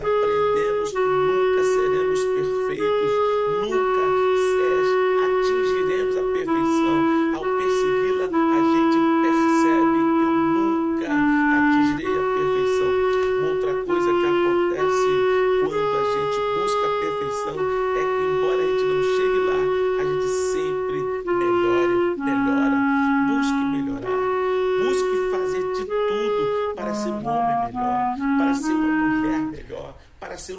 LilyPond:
\new Staff \with { instrumentName = "clarinet" } { \time 4/4 \tempo 4 = 65 gis'4 fis'2 gis'4 | fis'2. e'4 | fis'4 e'2. | d'4 fis'2 f'4 |
fis'4 gis'2 fis'4~ | fis'2. f'4 | cis'2 fis'2 | gis'4 gis8 ais8 b8 cis'8 dis'4 | }